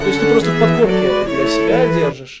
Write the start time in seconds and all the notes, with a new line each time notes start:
0.00 D3 C#4 A4 F#5
0.40 E3 B3 G#4 E5
0.83 F#3 F#4 A4 D5
1.08 G#3 B4
1.25 A3 E4 C#5
1.49 A4
1.70 E3 B4
1.92 G#4
2.00 D4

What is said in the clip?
то есть ты просто в подкорке это для себя держишь